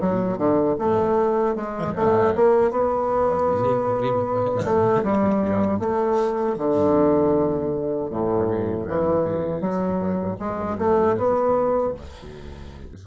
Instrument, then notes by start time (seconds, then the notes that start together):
bassoon
0.00 F#3
0.37 D3
0.78 A3
1.55 G#3
1.95 A3
2.35 A#3
2.71 B3
4.64 A3
5.03 G3
5.79 A3
6.57 D3
8.10 A2
8.87 E3
9.60 F#3
10.38 G#3
10.78 A3
11.17 B3